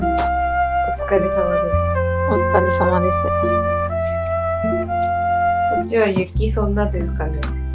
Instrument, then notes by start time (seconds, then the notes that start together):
flute
0.00 F5
0.98 D5
1.94 C5
2.91 D5
3.88 E5
4.87 F5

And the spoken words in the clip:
お疲れ様です。お疲れ様です。そっちは雪そんなですかね。